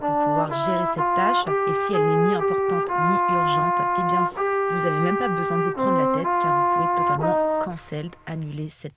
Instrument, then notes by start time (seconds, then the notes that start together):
trombone
0.00 D4
0.50 E4
0.97 F4
1.46 G4
1.93 G#4
2.39 G4
2.88 F4
4.37 G4
5.75 C4
6.23 F4
7.21 D#4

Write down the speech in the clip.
pour pouvoir gérer cette tâche. Et si elle n'est ni importante ni urgente, eh bien vous n'avez même pas besoin de vous prendre la tête car vous pouvez totalement cancel, annuler cette